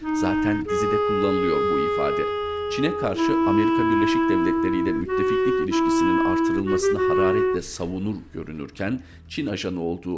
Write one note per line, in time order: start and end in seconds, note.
0.00 0.63 D#4
0.65 3.14 G#4
3.14 5.04 E4
5.05 5.68 F#4
5.68 6.62 E4
6.63 6.79 F#4
6.80 6.95 G4
6.95 7.58 F#4